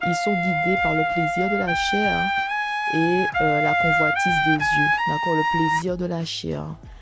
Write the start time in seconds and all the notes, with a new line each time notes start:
0.00 F5
1.67 G5
2.48 G#5
3.34 F5
4.15 G5
4.59 G#5
4.98 A#5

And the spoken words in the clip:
Ils sont guidés par le plaisir de la chair et euh, la convoitise des yeux. D'accord? Le plaisir de la chair.